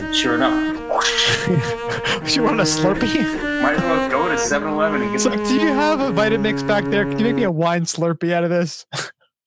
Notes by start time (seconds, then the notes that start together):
0.00 D#4
0.74 A#3
2.21 D#3
2.97 D#4
3.41 D4
3.75 C4
4.10 A#3
4.48 G#3
6.02 C#3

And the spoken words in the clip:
And sure enough, she wanted a Slurpee? might as well go to 7-Eleven and get. It's like, do you have a Vitamix back there? Can you make me a wine Slurpee out of this?